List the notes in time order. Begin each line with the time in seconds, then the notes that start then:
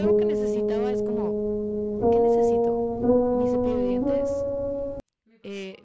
0.00 G#3
2.02 A#3
3.02 B3
4.01 C#4